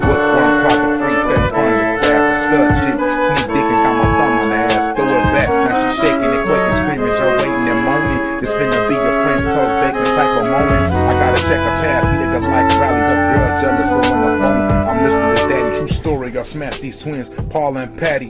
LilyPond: <<
  \new Staff \with { instrumentName = "flute" } { \time 4/4 \tempo 4 = 121 a'2 d''4 e''4 | fis''2 gis''4 a''4 | gis''4 fis''4 gis''4 fis''4 | e''4 dis''8 e''16 fis''16 dis''4 cis''4~ |
cis''4 dis''4 e''4 fis''4 | gis''4 e''4 fis''4 gis''4~ | gis''4 a''4 fis''8 g''8 fis''4~ | fis''4 e''4. d''4. | }
  \new Staff \with { instrumentName = "oboe" } { \time 4/4 fis'2 a'8 b'8 a'4~ | a'2 b'4 cis''4~ | cis''2 c''4 cis''8 dis''8~ | dis''8 cis''4. c''4 gis'4~ |
gis'4 c''4 cis''4~ cis''16 c''16 cis''8 | dis''4 cis''4 b'2~ | b'4 a'2. | b'2 a'2 | }
  \new Staff \with { instrumentName = "clarinet" } { \time 4/4 d'2. e'4 | d'2. e'4~ | e'2 dis'4 cis'8 dis'8 | e'8 gis'8 a'8 dis'8 gis'8 fis'8 e'4~ |
e'4 gis'2 a'4 | gis'2 fis'4 e'4~ | e'2 d'2~ | d'2 cis'4 fis'4 | }
  \new Staff \with { instrumentName = "bassoon" } { \time 4/4 d2 cis8 b,8 a,4 | d4 d'8 cis'8 b4 a4~ | a2 gis4 ais8 c'8 | cis'4 fis4 gis4 cis4~ |
cis4 gis4 cis'2 | c'4 cis'4 dis'4 e'4~ | e'4 cis'4 d'4. cis'8 | b8 a8 g4 a4 d4 | }
>>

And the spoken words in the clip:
Bookworm closet free, set in front of the class. A stud chick, sneak dick and got my thumb on the ass. Throw it back. Now she shaking and quaking, screaming, gyrating and moaning. This finna be your French toast bacon type of moaning. I gotta check a past nigga like Rally, her girl jealous. So when the phone, I'm listed as daddy. True story, I smashed these twins, Paul and Patty.